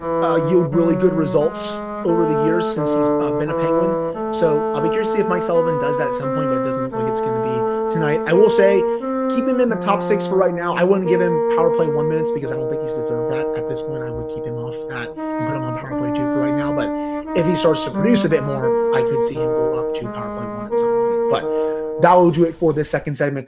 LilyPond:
\new Staff \with { instrumentName = "bassoon" } { \time 4/4 \tempo 4 = 87 e4 fis4 gis4 a4 | d4 e4 a2 | b4 c'4 a2 | ais4 c'4 f2 |
ais2 dis2~ | dis2 dis'4 d'4~ | d'4 dis'4 g8 gis8 ais4 | dis4 gis4 ais4 dis4 | }